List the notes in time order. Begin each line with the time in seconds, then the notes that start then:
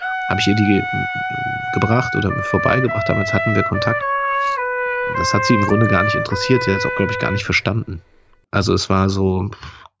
0.00 F#5
2.29 D5
2.87 E5
3.73 D5
4.00 C#5
4.57 B4
5.14 C5
5.69 D5
6.30 B4